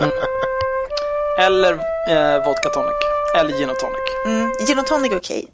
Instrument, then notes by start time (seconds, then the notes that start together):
flute
0.00 C5
0.89 D5
1.76 E5
2.62 D5
3.49 C5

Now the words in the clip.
Eller eh, vodka tonic. Eller gin och tonic. Mm, gin och tonic är okej.